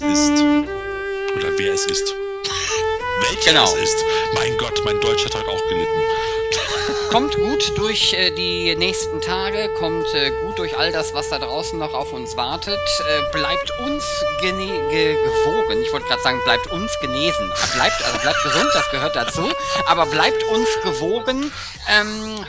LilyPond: \new Staff \with { instrumentName = "violin" } { \time 4/4 \tempo 4 = 90 d'4 g'2. | a'8 b'8 a'2 gis'4 | a'2 gis'2 | a'1~ |
a'2. d''4 | cis''8 d''4. a'2 | b'4 d''4. e''8 d''4~ | d''4 cis''4 a'2 | }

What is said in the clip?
ist. Oder wer es ist. Welcher genau. es ist. Mein Gott, mein Deutsch hat heute auch gelitten. Kommt gut durch äh, die nächsten Tage, kommt äh, gut durch all das, was da draußen noch auf uns wartet. Äh, bleibt uns ge gewogen. Ich wollte gerade sagen, bleibt uns genesen. Bleibt, also bleibt gesund, das gehört dazu. Aber bleibt uns gewogen. Ähm,